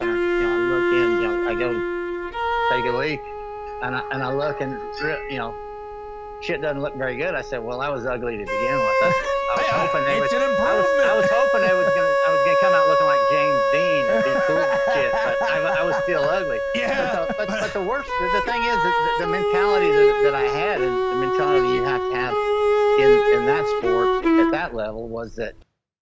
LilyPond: \new Staff \with { instrumentName = "violin" } { \time 4/4 \tempo 4 = 78 f'2. ais'4 | gis'1~ | gis'2. c''4 | cis''1~ |
cis''1~ | cis''2.~ cis''8 b'8 | ais'4 gis'2 fis'4~ | fis'4 gis'2 fis'8 e'8 | }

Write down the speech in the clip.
and I, you know, I look in, you know, I go take a leak, and I and I look and you know, shit doesn't look very good. I said, well, I was ugly to begin with. I, I was hoping they it's was, an I was, improvement. I was hoping they was gonna, I was gonna come out looking like James Dean and be cool and shit, but I, I was still ugly. Yeah, But the, but, but the worst, the, the thing is that the, the mentality that, that I had and the mentality you have to have in, in that sport at that level was that